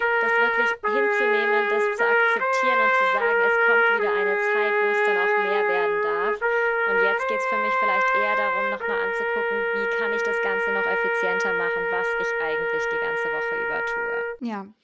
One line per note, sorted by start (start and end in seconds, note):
0.00 0.78 A#4
0.83 1.98 G#4
1.98 2.38 A#4
2.40 3.20 C5
3.20 3.99 A#4
3.99 6.39 G#4
6.41 7.19 A#4
7.19 8.79 C5
8.80 14.39 A#4